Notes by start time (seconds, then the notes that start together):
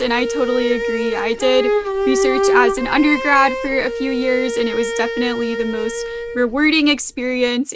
0.00 A#4
1.40 G#4
1.85 G4
2.77 C5
3.70 A#4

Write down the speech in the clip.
And I totally agree. I did research as an undergrad for a few years, and it was definitely the most rewarding experience.